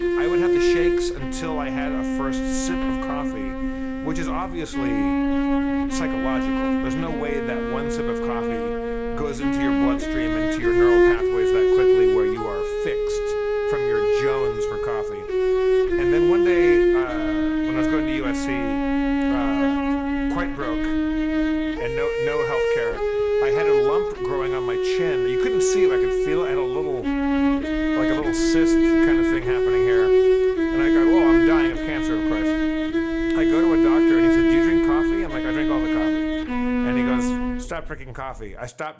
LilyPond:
\new Staff \with { instrumentName = "viola" } { \time 4/4 \tempo 4 = 51 f'4 c'2. | cis'4 c'4 ais2 | cis'8 dis'8 f'8 fis'4 gis'4.~ | gis'4 fis'8 f'4 dis'4 cis'8~ |
cis'4. dis'4 ais'4 gis'8~ | gis'8 fis'2~ fis'8 cis'8 dis'8 | e'4 fis'4 e'4 dis'4 | e'2 dis'4 b4 | }